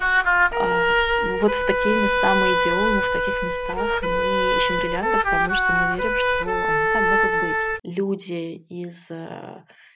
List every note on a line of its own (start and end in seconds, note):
0.00 0.23 F#4
0.24 0.49 F4
0.51 1.47 A#4
1.47 3.76 B4
3.76 4.00 A#4
4.01 4.99 B4
5.01 5.24 A4
5.24 5.48 G4
5.48 5.97 F#4
5.98 6.45 B4
6.45 7.80 A4